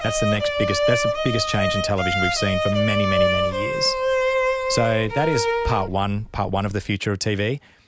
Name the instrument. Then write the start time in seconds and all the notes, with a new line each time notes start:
violin
0.00 D#5
0.39 D5
1.14 D#5
1.97 F5
2.36 D#5
2.74 D5
3.51 C5
5.09 A#4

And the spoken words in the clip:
that's the next biggest. That's the biggest change in television we've seen for many many many years. So that is part one. Part one of the future of TV.